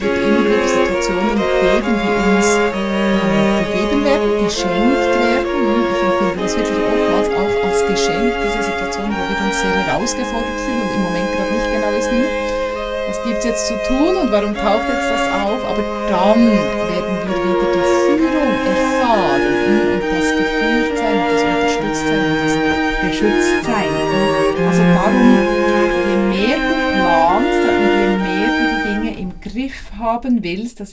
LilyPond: <<
  \new Staff \with { instrumentName = "violin" } { \time 4/4 \tempo 4 = 66 cis''4. dis''8 f''4 dis''4~ | dis''4 f''4 cis''4 dis''4 | f''2 g''4 gis''4~ | gis''2 dis''2 |
f''4 dis''2 cis''4 | gis''2 g''4 f''4 | g''4. gis''8 ais''4 gis''4~ | gis''4 g''4 f''4 g''4 | }
  \new Staff \with { instrumentName = "violin" } { \time 4/4 gis'4 ais'8 c''8 cis''2~ | cis''4 c''4 ais'4 gis'4~ | gis'2 ais'4 c''4~ | c''1 |
cis''4 c''2 ais'4 | c''4 ais'2.~ | ais'2 dis''8 cis''8 c''4~ | c''2 ais'2 | }
  \new Staff \with { instrumentName = "viola" } { \time 4/4 f'4. fis'8 gis'4 ais'4 | gis'4 f'2 dis'4 | cis'2. dis'4~ | dis'2 gis'2~ |
gis'2. f'4 | dis'4 f'4 dis'4 d'4 | dis'4. f'8 g'4. f'8~ | f'4 dis'4 f'4 dis'4 | }
  \new Staff \with { instrumentName = "cello" } { \time 4/4 cis'8 c'8 ais4 gis4 g4 | gis4 a4 ais4 c'4 | cis'2 ais4 gis4~ | gis1 |
cis'4 gis2 ais4 | c'4 d'4 dis'4 ais4 | dis4 dis'4 dis4 f8 g8 | gis8 ais8 c'4 d'4 dis'4 | }
>>